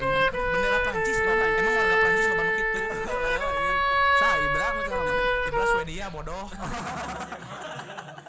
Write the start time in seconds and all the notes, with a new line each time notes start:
0.00 C5
0.33 B4
0.93 A4
3.08 B4
3.39 C#5
4.90 B4
5.52 A#4